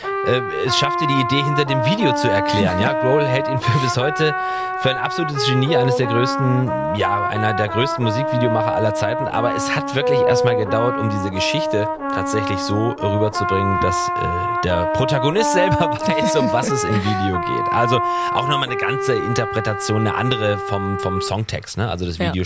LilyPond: \new Staff \with { instrumentName = "trombone" } { \time 4/4 \tempo 4 = 90 g'4 f'4. dis'8 d'4 | dis'4. f'8 fis'2 | gis'8 b8 cis'4 dis'8 f'8 fis'8 e'8 | dis'2 cis'4 b4 |
cis'4 dis'4 cis'4. dis'8 | f'2 dis'4 d'4 | dis'4 gis'8 fis'8 f'2 | g'1 | }